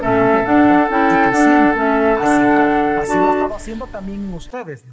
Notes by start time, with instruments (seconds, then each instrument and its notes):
0.00 bassoon A3, clarinet C#4, oboe A4, flute E5
0.44 clarinet D4, bassoon D4, flute F#5
0.89 bassoon C#4, clarinet E4, flute G5
1.31 bassoon D4, clarinet D4, flute F#5
1.74 bassoon A3, clarinet C#4, flute E5
2.17 bassoon D3, clarinet D4, flute F#5
3.06 bassoon D4, clarinet F#4, flute A5